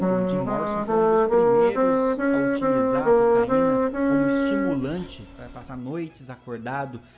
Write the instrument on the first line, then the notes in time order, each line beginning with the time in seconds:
bassoon
0.00 F#3
0.45 G#3
0.86 A3
1.28 A#3
1.74 C4
2.16 C#4
2.60 C4
3.04 A#3
3.47 C4
3.92 C#4